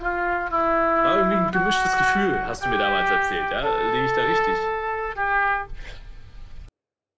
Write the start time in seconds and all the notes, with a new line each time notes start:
0.00 F4
0.50 E4
1.52 F#4
2.61 G4
3.62 A4
5.15 G4